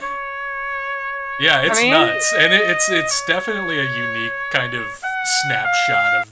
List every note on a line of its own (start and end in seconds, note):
0.00 1.88 C#5
1.88 3.10 D#5
3.10 4.97 C#5
5.02 5.64 F#5
5.64 6.24 F5